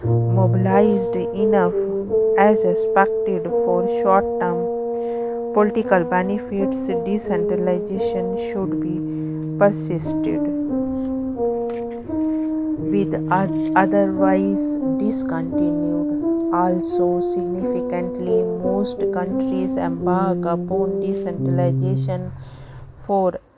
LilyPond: \new Staff \with { instrumentName = "tuba" } { \time 4/4 \tempo 4 = 87 ais,4 ais4 a8 g8 a4~ | a4 ais2.~ | ais8 b4 c'8 ais8 gis4 ais8~ | ais8 dis2 dis'8 d'8 c'8~ |
c'8 ais4 dis'4 dis4 dis'8~ | dis'8 d'4 c'4 d'4 e'8~ | e'8 f'4 b4 a8 b8 g8 | c'4 f4 g4 c4 | }